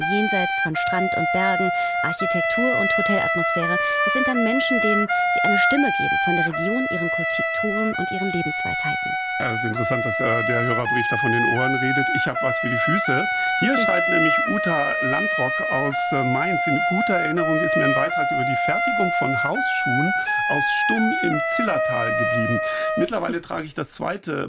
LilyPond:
\new Staff \with { instrumentName = "trumpet" } { \time 4/4 \tempo 4 = 83 g''4 f''2 e''4~ | e''4 d''4 e''4 f''4 | g''4 e''2 fis''4~ | fis''4. e''4. gis''4 |
fis''4 e''4 fis''4 e''4 | dis''2 f''2 | dis''4 f''2 fis''4 | gis''4 fis''8 e''8 dis''2 | }